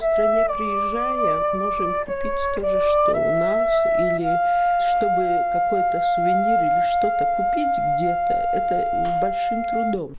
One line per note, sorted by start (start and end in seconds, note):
0.00 0.47 E5
0.47 2.05 D5
2.06 2.59 C#5
2.61 3.13 D5
3.13 4.18 E5
4.18 9.97 F5